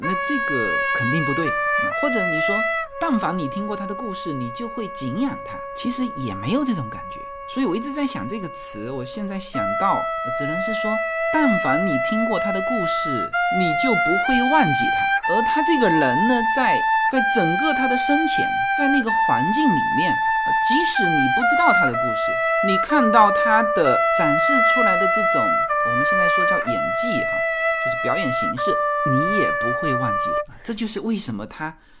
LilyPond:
\new Staff \with { instrumentName = "trumpet" } { \time 4/4 \tempo 4 = 63 cis''4. d''8 e''4 cis''4~ | cis''1~ | cis''2 e''2~ | e''2 f''4 g''4 |
a''2 g''2 | a''2 g''8 f''8 e''4 | d''4 e''2 d''4 | e''2 d''2 | }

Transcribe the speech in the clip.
那这个肯定不对。那或者你说，但凡你听过他的故事，你就会敬仰他，其实也没有这种感觉。所以我一直在想这个词，我现在想到，只能是说，但凡你听过他的故事，你就不会忘记他。而他这个人呢，在在整个他的生前，在那个环境里面啊，即使你不知道他的故事，你看到他的展示出来的这种。我们现在说叫演技哈，就是表演形式，你也不会忘记的啊。这就是为什么他